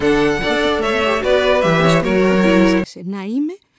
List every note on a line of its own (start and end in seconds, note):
0.00 0.40 D3
0.00 0.40 D4
0.00 0.40 A4
0.00 0.81 F#5
0.41 0.82 D4
0.41 1.03 A4
0.41 0.82 D5
0.81 1.22 A3
0.81 1.23 C#5
0.81 1.22 E5
1.05 1.20 G4
1.20 1.64 B3
1.20 1.61 F#4
1.20 1.82 B4
1.20 1.61 D5
1.61 2.04 E3
1.61 2.03 G4
1.61 2.02 E5
1.82 2.03 C#5
2.03 2.84 F#3
2.03 2.43 F#4
2.03 2.84 A#4
2.03 2.84 C#5
2.43 2.84 E4